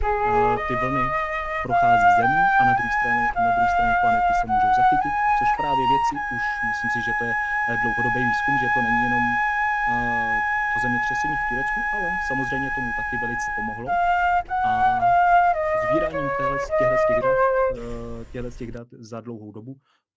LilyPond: \new Staff \with { instrumentName = "flute" } { \time 4/4 \tempo 4 = 108 gis'4 dis''2 f''4 | g''4 gis''4 f''2 | fis''4 gis''4 ais''4 gis''4~ | gis''1~ |
gis''1~ | gis''1~ | gis''4 f''4 fis''4 f''4 | dis''4 cis''4 dis''4 c''4 | }